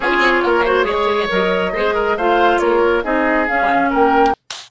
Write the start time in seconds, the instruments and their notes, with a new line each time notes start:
0.00 bassoon C#4, clarinet F4, oboe G#4, flute C#5
0.18 bassoon C4
0.44 bassoon A#3, oboe A#4
0.65 clarinet F#4, oboe C5
0.83 bassoon G#3, clarinet G#4, oboe C#5
1.28 bassoon F#3, clarinet A#4, flute D#5
1.74 bassoon G#3, clarinet G#4, oboe C5
1.94 oboe A#4
2.16 bassoon A3, clarinet F4, oboe C5, flute F5
2.59 bassoon A#3, oboe A#4, flute C#5
3.03 bassoon C4, clarinet D#4, oboe G#4, flute D#5
3.47 clarinet C#4, bassoon C#4, flute F5
3.89 bassoon A#3, oboe A#4, flute G5